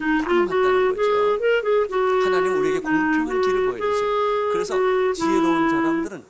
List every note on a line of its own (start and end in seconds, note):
0.00 0.24 D#4
0.25 0.48 F4
0.48 0.94 F#4
0.94 1.39 G#4
1.39 1.62 A#4
1.62 1.86 G#4
1.89 2.81 F#4
2.81 3.26 D#4
3.26 3.73 F#4
3.77 4.67 G#4
4.67 5.14 F#4
5.17 6.07 E4